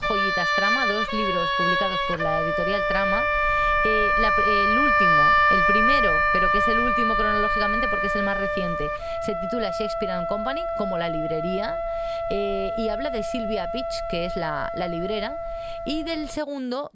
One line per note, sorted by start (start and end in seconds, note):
0.01 1.07 D5
1.07 2.16 C#5
2.18 8.99 D5
8.99 16.35 E5